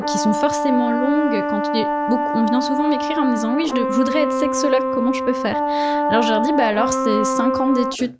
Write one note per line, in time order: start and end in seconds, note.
0.00 3.67 D4
3.70 5.50 C4
5.50 6.72 D4
6.75 7.95 C4